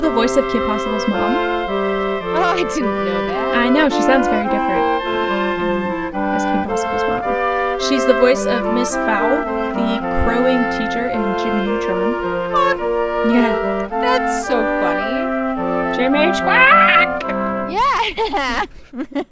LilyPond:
<<
  \new Staff \with { instrumentName = "flute" } { \time 4/4 \tempo 4 = 108 e''2 f''4 e''4 | d''2 e''4 f''4 | g''4 a''2 g''4 | f''2 e''4 d''4 |
e''2 f''2~ | f''4 d''4 c''4 d''4 | e''4 f''4 d''4 e''4 | d''8 e''16 f''16 e''4 d''4 c''4 | }
  \new Staff \with { instrumentName = "oboe" } { \time 4/4 c''1~ | c''4 b'4 c''8 b'8 a'8 b'8 | c''2. b'4 | c''4 d''4 c''4 b'8 a'8 |
g'4 c''8 ais'8 a'2 | c''4. ais'4 a'8 ais'4~ | ais'4 a'4 g'2 | a'4 g'4. f'8 e'4 | }
  \new Staff \with { instrumentName = "clarinet" } { \time 4/4 g'2 f'4 g'4 | a'4 g'2 f'4 | e'4 f'4. e'8 d'4 | a'4 g'2~ g'8 f'8 |
e'8 d'8 c'2. | f'1 | g'4 c'4 d'4 c'4~ | c'2 b4 g4 | }
  \new Staff \with { instrumentName = "bassoon" } { \time 4/4 c4 c'8 b8 a4 g4 | f4 g4 c'4 d'4 | c'8 ais8 a8 g8 f4 g4 | a4 b4 c'4 g4 |
c'8 ais8 a8 g8 f2 | a4 ais4 f4 ais4 | a8 g8 a4 b4 c'4 | f4 g8 f8 g8 f,8 c4 | }
>>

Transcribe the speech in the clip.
the voice of Kim Possible's mom. Oh, I didn't know that. I know she sounds very different uh, in as Kim Possible's mom. She's the voice of Miss Fowl, the crowing teacher in Jimmy Neutron. What? Yeah, That's so funny. Jimmy Yeah.